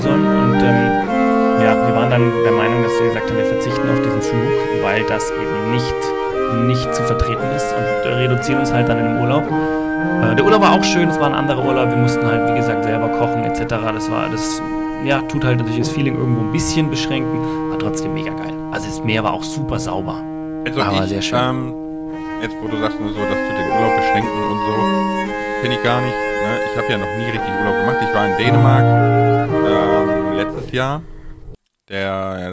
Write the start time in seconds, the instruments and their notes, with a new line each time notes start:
0.00 double bass G3, saxophone D#4, violin A#4, flute D#5
0.51 saxophone D4, flute G5
1.06 double bass A3, saxophone C4, violin C5, flute F5
2.10 double bass A#3, saxophone F4, violin A#4, flute C#5
3.17 double bass C4, saxophone D#4, flute C5
3.68 double bass C#4, violin G#4
4.20 double bass D#4, flute A#4
5.29 violin G4
6.32 double bass C4, flute D#5
6.82 double bass A#3
7.37 double bass G#3, violin C5, flute F5
8.41 double bass A#3, saxophone D4, violin A#4
9.47 double bass D#3, saxophone D#4, flute G5
10.01 double bass F3
10.53 double bass G3
11.04 double bass D#3
11.57 double bass A#3, saxophone D4, flute F5
13.68 double bass D#4, saxophone D#4, flute G5
15.82 double bass D#3
22.13 double bass D#4
22.64 double bass D4
23.13 double bass C4, violin C5, flute G#5
23.69 double bass A#3, flute G5
24.21 double bass G#3, violin C#5, flute A#5
24.73 double bass G3
25.25 double bass G#3, violin C5, flute G#5
27.35 double bass A#3, violin A#4, flute G5
28.43 double bass A#2, saxophone D4, flute F5
28.97 violin G#4
29.48 double bass D#3, saxophone D#4, violin G4, flute D#5